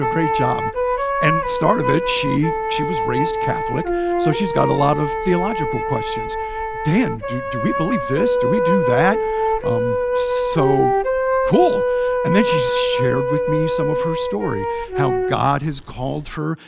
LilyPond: \new Staff \with { instrumentName = "flute" } { \time 4/4 \tempo 4 = 125 a'4. b'8 cis''4 b'4~ | b'4 a'2. | f'4 ais'4 a'2~ | a'2. cis''4~ |
cis''4 b'2 a'4 | b'2 g'4 c''4 | b'1~ | b'2 ais'4 fis'4 | }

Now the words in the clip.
a great job. And start of it, she, she was raised Catholic, so she's got a lot of theological questions. Dan, do, do we believe this? Do we do that? Um, so cool. And then she shared with me some of her story, how God has called her.